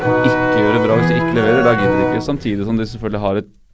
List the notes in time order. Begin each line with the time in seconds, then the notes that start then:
0.00 B2 D#4 F#4 B4
0.89 E3 B3 G#4
1.15 E4
1.34 F#3 A#3 F#4 C#5
1.77 B2 D#4 B4